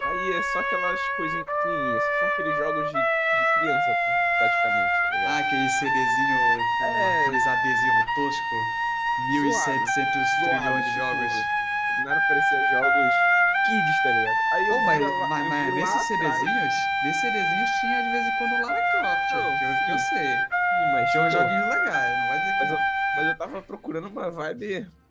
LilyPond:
\new Staff \with { instrumentName = "trumpet" } { \time 4/4 \tempo 4 = 82 cis''2 d''2 | e''4 f''2 g''4 | a''4 ais''4 a''4 ais''4~ | ais''4. g''4 gis''4.~ |
gis''8 g''4 f''4 g''4 a''8~ | a''8 ais''2 g''4.~ | g''4. f''8 g''2 | f''2 g''2 | }